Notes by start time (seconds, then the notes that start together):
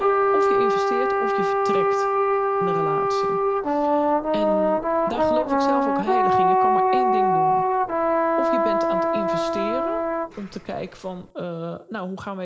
0.00 G4
3.64 D4
4.22 D#4
4.82 E4
5.16 D#4
5.45 C#4
6.06 F#4
7.88 E4